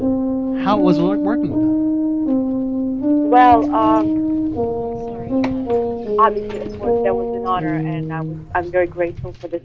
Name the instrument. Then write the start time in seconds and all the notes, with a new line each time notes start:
tuba
0.00 C4
0.73 D4
1.52 D#4
2.25 C4
3.01 D4
3.75 D#4
4.55 A#3
5.29 C4
5.66 A#3
6.04 G#3
6.83 A#3
7.56 D#3